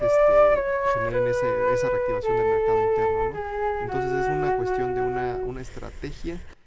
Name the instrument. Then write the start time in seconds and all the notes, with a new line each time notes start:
flute
0.00 D5
0.55 C#5
1.12 B4
2.22 A4
3.33 G#4
3.87 F#4